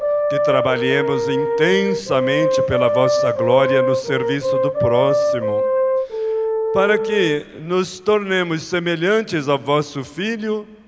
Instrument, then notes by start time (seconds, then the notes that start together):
horn
0.00 D5
0.67 A#4
2.06 C5
2.70 D5
3.36 C5
4.04 A#4
4.41 C5
4.74 D5
5.41 C5
6.10 A4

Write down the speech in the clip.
que trabalhemos intensamente pela vossa glória no serviço do próximo, para que nos tornemos semelhantes ao vosso Filho